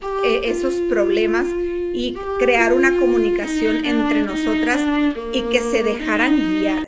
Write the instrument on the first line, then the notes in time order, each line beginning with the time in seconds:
viola
0.01 G4
0.45 F4
2.15 G4
2.57 F4
3.42 D#4
3.83 D4
4.28 D#4
4.71 D4
5.15 A#3
6.00 D#4